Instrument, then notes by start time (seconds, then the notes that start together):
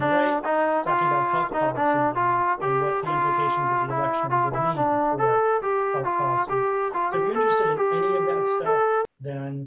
trombone
0.00 D4
0.44 D#4
0.86 F4
1.53 D#4
1.76 D4
2.15 F4
2.61 G4
3.05 F4
3.89 E4
4.30 F4
4.54 E4
4.75 D4
5.18 A4
5.61 G4
6.04 F4
6.49 G4
6.93 F4
7.12 G4
7.34 A4
7.76 G4
8.65 A4